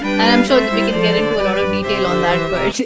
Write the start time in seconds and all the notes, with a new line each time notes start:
0.00 G3 D4 B4 G5
0.25 F5
0.46 A3 C4 C5 E5
0.70 G3 E4
0.90 F3 A4 D5
1.16 D3
1.37 G3 G4 B4
1.60 G2
1.82 C3 C5 E5
2.06 D3
2.28 E3
2.51 C3 A#4